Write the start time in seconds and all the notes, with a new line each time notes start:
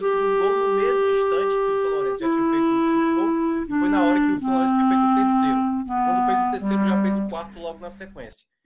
0.00 G4
2.20 E4
3.67 D4
4.39 C4
5.85 B3
6.58 G3